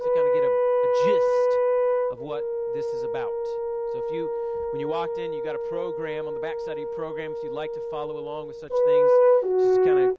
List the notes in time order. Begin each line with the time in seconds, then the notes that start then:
0.00 B4
2.17 A#4
8.70 B4
9.42 F#4